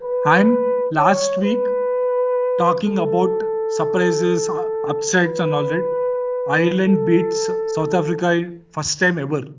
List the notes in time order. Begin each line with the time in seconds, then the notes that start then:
0.00 B4
0.95 C#5
1.42 B4
2.85 A4
5.22 B4
6.84 A4